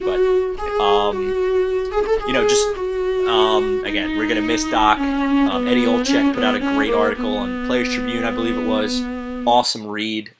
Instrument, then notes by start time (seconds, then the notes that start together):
viola
0.01 F#4
0.58 G#4
1.12 F#4
1.91 G#4
2.06 A4
2.19 G#4
2.75 F#4
3.85 D#4
4.96 C#4
5.50 B3
6.05 C#4
6.34 B3
6.59 C#4
6.86 A#3
7.16 B3